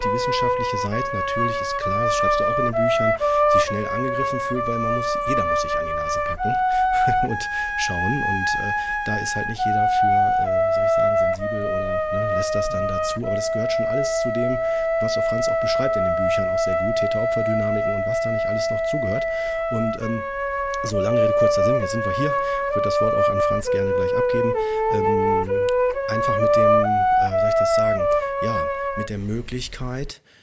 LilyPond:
\new Staff \with { instrumentName = "flute" } { \time 4/4 \tempo 4 = 66 b'4 cis''4 d''4 e''8 d''8 | cis''4 d''2 fis''4 | gis''2~ gis''8 fis''4 e''8~ | e''8 dis''2 e''4.~ |
e''1~ | e''2 cis''4 d''4 | cis''4 d''4 b'4 a'4 | b'8 cis''8 d''8 fis''8 e''8. d''16 cis''4 | }